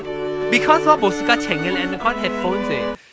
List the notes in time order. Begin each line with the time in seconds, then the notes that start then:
0.00 D3 F#4 A4 D5
0.97 D4 F#5
1.50 C#4
1.98 G#3 B3 B4 E5
2.50 D5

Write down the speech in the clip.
，because 我无时间穿个 and con headphone 者，